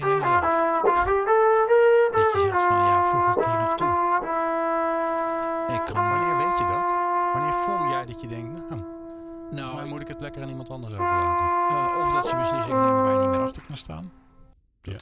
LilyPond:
\new Staff \with { instrumentName = "trombone" } { \time 4/4 \tempo 4 = 142 g'8 f'8 e'4 f'8 g'8 a'4 | ais'4 a'8 g'8 f'2 | e'4 f'4 e'2~ | e'2 f'2~ |
f'2. e'4~ | e'1~ | e'2 f'2~ | f'4 e'4 c'2 | }